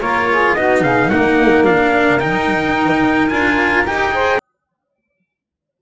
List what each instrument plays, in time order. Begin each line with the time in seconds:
0.00 double bass A#3, cello F4, saxophone A#4, trumpet C#5
0.30 saxophone G#4
0.54 double bass B3, cello D#4, saxophone F#4, trumpet D#5
0.82 saxophone G#4, trumpet F5
1.09 double bass A#3, saxophone A#4, trumpet F#5
1.64 cello D4, trumpet F5
2.19 cello D#4, double bass D#4, trumpet G5
3.28 double bass D4, cello F4, trumpet G#5
3.86 double bass D#4, cello G4, trumpet G5
4.11 cello G#4, saxophone C5